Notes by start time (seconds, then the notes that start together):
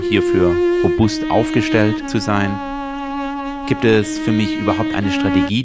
0.00 F4
1.04 D#4
2.00 C#4
4.00 D#4
5.02 C#4